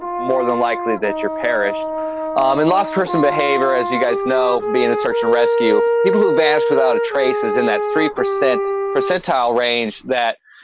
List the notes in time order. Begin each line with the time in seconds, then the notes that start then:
0.00 F4
1.01 D#4
3.06 F4
4.07 G4
4.59 G#4
5.09 A#4
7.10 G#4
8.16 G4